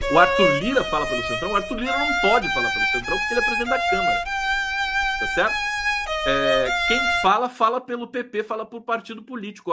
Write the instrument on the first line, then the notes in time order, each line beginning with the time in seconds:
violin
0.01 C#5
0.61 D#5
1.85 F5
2.41 G5
3.04 G#5
3.65 F5
4.25 G5
5.46 G#5
6.06 D#5
6.65 F5